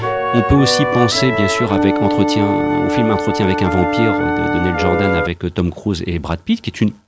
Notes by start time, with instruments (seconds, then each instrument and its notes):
0.00 tuba A#3, trombone F#4, horn C#5, trumpet C#5
0.56 tuba B3, horn B4, trumpet D5
1.11 tuba C#4, trombone E4, horn A4, trumpet E5
1.68 tuba D4, trombone D4, trumpet F#5
3.65 trumpet F5
4.18 trumpet F#5
4.73 tuba G#3, horn B4, trumpet F5